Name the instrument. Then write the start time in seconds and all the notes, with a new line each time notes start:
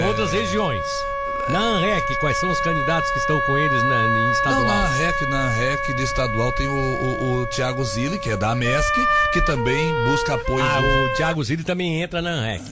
oboe
0.00 C#5
8.63 D5
9.55 A#4
10.44 C5